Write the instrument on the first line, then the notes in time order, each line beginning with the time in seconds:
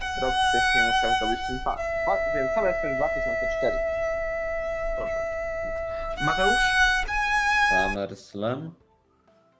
violin
0.00 F#5
1.76 E5
6.16 F#5
7.07 G#5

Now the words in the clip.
rok wcześniej musiał zdobyć ten pas. Dwa, więc SummerSlam 2004. W porządku. Mateusz? SummerSlam?